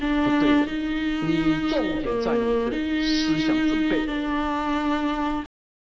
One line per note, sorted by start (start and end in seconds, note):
0.00 0.67 D4
0.67 2.03 D#4
2.05 2.71 A#3
2.71 4.07 D#4
4.07 5.44 D4